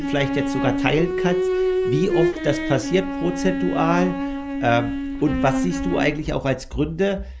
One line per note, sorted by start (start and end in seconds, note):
0.00 0.93 C#4
0.94 2.09 F#4
2.09 2.33 F4
2.34 2.81 D#4
2.81 5.25 C#4
5.25 5.70 C4
5.70 6.16 C#4